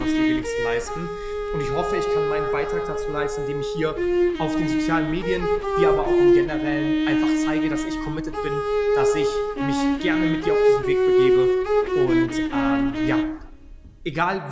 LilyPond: \new Staff \with { instrumentName = "viola" } { \time 4/4 \tempo 4 = 144 dis'4 ais'4 gis'2~ | gis'1~ | gis'4. f'4 dis'4.~ | dis'8 ais'8 gis'8 g'4 f'4 dis'8~ |
dis'1 | gis'2. cis'4 | dis'4 gis'4 fis'2 | gis'8 fis'8 e'8 dis'8 cis'4 dis'4 | }